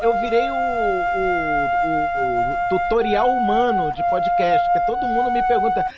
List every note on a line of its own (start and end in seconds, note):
0.00 2.95 F5
2.96 3.94 F#5
3.95 4.90 F5
4.90 5.88 F#5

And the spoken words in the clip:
Eu virei o, o, o- o tutorial humano de podcast, porque todo mundo me pergunta,